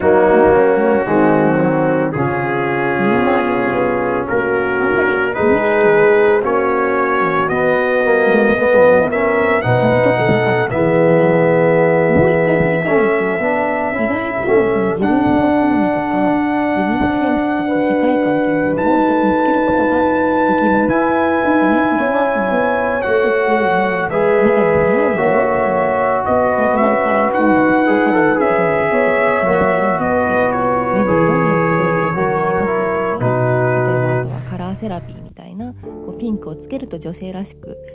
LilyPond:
<<
  \new Staff \with { instrumentName = "trumpet" } { \time 4/4 \tempo 4 = 56 fis'2 gis'2 | ais'4 b'4 cis''4 dis''4~ | dis''8 e''8 fis''4 e''2~ | e''2 fis''2~ |
fis''4. a''2 gis''8~ | gis''4. fis''4 e''4.~ | e''8 dis''8 e''8 fis''4 e''4. | dis''8 cis''2~ cis''8 b'4 | }
  \new Staff \with { instrumentName = "horn" } { \time 4/4 dis'8 cis'8 c'4 f'2 | fis'4 gis'4 fis'2 | b'8 ais'8 b'8 a'8 gis'2 | a'1~ |
a'8 b'2.~ b'8~ | b'8 cis''2 b'4 cis''8~ | cis''8 b'2~ b'8 cis''4 | b'2 ais'4 fis'4 | }
  \new Staff \with { instrumentName = "trombone" } { \time 4/4 ais4 gis8 fis8 cis'2~ | cis'4 dis'4 cis'4 b8 ais8 | b8 cis'8 dis'4 b2 | cis'8 d'8 e'8 cis'8 d'2~ |
d'8 fis'2. e'8~ | e'4. fis'4 gis'4 fis'8~ | fis'2 gis'16 a'16 gis'4 fis'8~ | fis'4 gis'4 fis'8 e'8 dis'4 | }
  \new Staff \with { instrumentName = "tuba" } { \time 4/4 fis4 dis4 cis4 cis'8 b8 | ais4 gis4 ais4 b4~ | b4 b,4 e2 | a8 b8 cis'8 a8 d'2~ |
d'4. dis'2 e'8 | dis'8 cis'8 b8 a4 gis4 ais8~ | ais8 b8 cis'8 dis'4 cis'8 b8 ais8 | b4 e4 fis4 b,4 | }
>>